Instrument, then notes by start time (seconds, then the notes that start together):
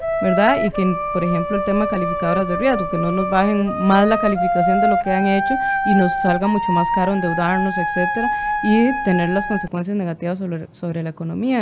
flute
0.00 E5
0.72 D5
3.65 D#5
4.34 F5
5.03 G5
6.42 A#5
7.09 G#5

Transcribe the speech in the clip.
¿verdad? Y que, por ejemplo, el tema de calificadoras de riesgo, que no nos bajen más la calificación de lo que han hecho y nos salga mucho más caro endeudarnos, etcétera, y tener las consecuencias negativas sobre, sobre la economía.